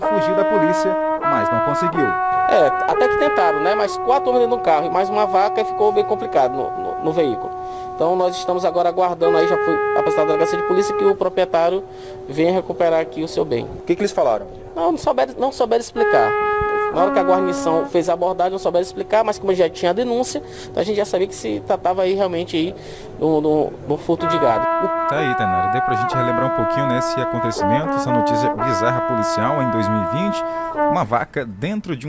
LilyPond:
\new Staff \with { instrumentName = "trombone" } { \time 4/4 \tempo 4 = 62 dis'4~ dis'16 e'8. fis'4 gis'4 | fis'1~ | fis'4. gis'2 fis'8~ | fis'1~ |
fis'8 gis'4 cis'4 fis'4.~ | fis'1~ | fis'4 e'4 fis'4 e'4~ | e'8 d'16 cis'16 d'8 e'2~ e'16 d'16 | }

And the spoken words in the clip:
fugir da polícia, mas não conseguiu. É, até que tentaram, né? Mas quatro homens dentro do carro e mais uma vaca ficou bem complicado no, no- no veículo. Então nós estamos agora aguardando aí, já foi apresentado à delegacia de polícia que o proprietário venha recuperar aqui o seu bem. O que, que eles falaram? Não, não souberam, não souberam explicar. Na hora que a guarnição fez a abordagem, não souberam explicar, mas como já tinha a denúncia, então a gente já sabia que se tratava aí realmente aí no furto de gado. Tá aí, Tainara. Deu pra gente relembrar um pouquinho né, esse acontecimento, essa notícia bizarra policial em 2020. uma vaca dentro de